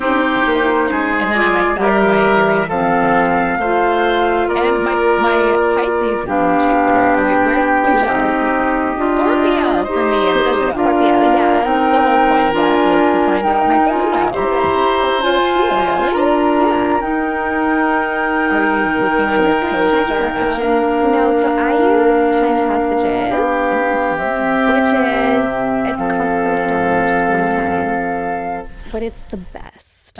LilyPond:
<<
  \new Staff \with { instrumentName = "flute" } { \time 4/4 \tempo 4 = 67 c''4. d''8 e''4 f''4~ | f''4 d''2 f''4 | g''4 dis''2. | f''4 g''4 gis''4 g''8 gis''8 |
ais''4 gis''4 ais''4 g''4~ | g''2. f''4~ | f''2. e''4~ | e''4 f''2. | }
  \new Staff \with { instrumentName = "oboe" } { \time 4/4 g'4 gis'4 ais'4 a'4 | c''4 ais'2 g'4~ | g'2. c''4 | ais'1 |
c''2 ais'2~ | ais'1~ | ais'2 g'2~ | g'4 a'2. | }
  \new Staff \with { instrumentName = "clarinet" } { \time 4/4 dis'4. f'8 g'4 c'4 | f'2. d'4~ | d'4 dis'4 f'4 g'4 | f'4 dis'4 f'4 dis'8 f'8 |
g'4 f'2 dis'4~ | dis'2. d'4~ | d'2. c'4~ | c'1 | }
  \new Staff \with { instrumentName = "bassoon" } { \time 4/4 c'8 ais8 gis4 g4 f4 | a4 ais2 b4~ | b4 c'4 d'4 dis'4 | d'4 c'4 d'4 dis'4 |
e'4 f'4 d'4 dis'4~ | dis'4 dis2 ais4~ | ais2 b4 c'4 | c4 f2. | }
>>